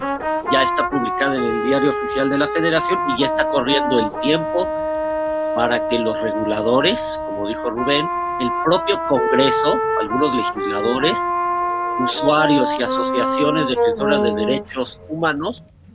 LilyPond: \new Staff \with { instrumentName = "trombone" } { \time 4/4 \tempo 4 = 131 cis'8 dis'8 f'4 fis'4 gis'4~ | gis'2 f'4 dis'4 | d'4 dis'2.~ | dis'1~ |
dis'4 f'2 e'4 | a'2 f'4 g'4 | f'2~ f'8 dis'8 d'4 | c'2 ais8 gis4. | }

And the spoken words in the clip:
Ya está publicada en el diario oficial de la federación y ya está corriendo el tiempo para que los reguladores, como dijo Rubén, el propio Congreso, algunos legisladores, usuarios y asociaciones defensoras de derechos humanos